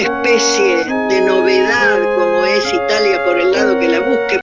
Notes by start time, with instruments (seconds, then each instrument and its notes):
0.00 tuba A#3, trombone C#4, horn A#4, trumpet F#5
0.86 tuba C4, trombone D#4, horn G#4, trumpet G#5
1.76 tuba G#3, trombone G#4, horn C5
2.63 tuba C#4, horn C#5, trumpet F5
3.50 tuba C4, trombone A#4, trumpet F#5
3.97 tuba A#3